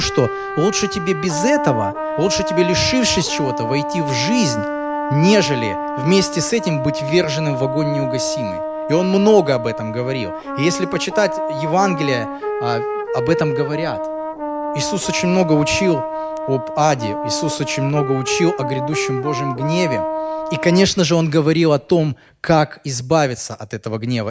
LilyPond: \new Staff \with { instrumentName = "trombone" } { \time 4/4 \tempo 4 = 92 g'2 d'4 dis'4~ | dis'4 d'2.~ | d'2 dis'2~ | dis'1 |
cis'4 dis'4 cis'4 gis'4 | ais'4 dis'4 d'4 dis'4~ | dis'2 d'4 dis'8 g'8 | gis'8 d'8 g'8 f'8 dis'2 | }